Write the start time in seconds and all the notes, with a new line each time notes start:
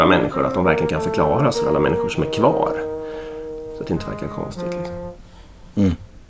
0.00 D4
0.31 C4
0.61 A#3
0.92 A3
1.52 A#3
2.13 D#3
3.93 G#3
4.55 F3